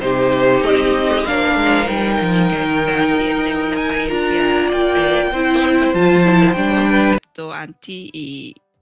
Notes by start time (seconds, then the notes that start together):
0.00 C3 D#4 G4 C5
0.61 C4 D#5
1.25 A#3 D4 A#4 F5
1.55 G#3
1.85 G3 D#4 G5
2.20 F3
2.52 D#3
3.16 D#4
3.75 G#5
4.08 D4 F4 A#5
4.66 A#3 D5 G5
5.31 C4 E4 C5
5.93 F3 F4 A5
6.23 E4
6.52 G3 D4 G5
6.89 B4